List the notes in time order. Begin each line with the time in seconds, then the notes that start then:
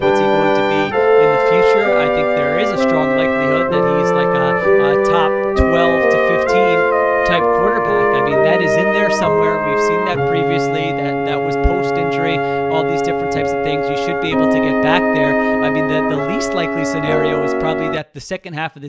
0.00 G3 D4 B4 G5
0.90 A3 A4 C5 F5
1.83 B3 G4 D5
2.75 C4 C5 E5
3.68 F3 A4 D5
4.59 G3 G4 B4
5.54 C4 C5 D#5
6.00 A#3
6.46 A3 F4 F5
6.91 D#5
7.38 A#3 A#4 D5
7.85 G#3
8.30 G3 D#4 D#5
9.22 G#3 G#4 C5
10.13 C#3 C#4 F5
13.35 C#4
14.29 C4 D#4 D#5
16.12 C#4 E5
17.05 A#3 F#4